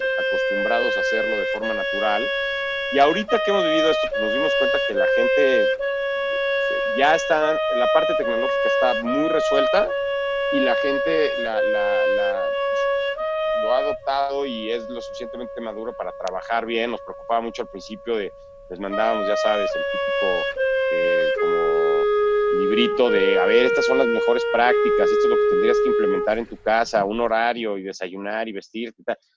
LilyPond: \new Staff \with { instrumentName = "clarinet" } { \time 4/4 \tempo 4 = 73 c''2 cis''2 | dis''4 cis''4 c''4 cis''4~ | cis''4 dis''4 cis''4 dis''4 | cis''2 c''4 cis''4 |
dis''4 cis''2.~ | cis''2. dis''4 | cis''4 c''4 gis'2 | ais'2 gis'2 | }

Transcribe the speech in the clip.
acostumbrados a hacerlo de forma natural. Y ahorita que hemos vivido esto, pues nos dimos cuenta que la gente ya está, la parte tecnológica está muy resuelta y la gente la, la, la pues, lo ha adoptado y es lo suficientemente maduro para trabajar bien. Nos preocupaba mucho al principio de, les mandábamos, ya sabes, el típico eh, como librito de, a ver, estas son las mejores prácticas, esto es lo que tendrías que implementar en tu casa, un horario y desayunar y vestir y tal.